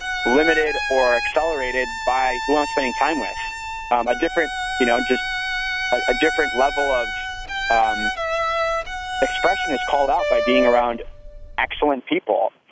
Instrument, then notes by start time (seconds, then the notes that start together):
violin
0.00 F#5
0.65 G#5
1.34 A5
4.06 F#5
7.48 G5
7.83 F#5
8.16 E5
8.85 F#5
10.18 D5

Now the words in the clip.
limited or accelerated by who I'm spending time with. Um, a different, you know, just a, a different level of um, expression is called out by being around excellent people.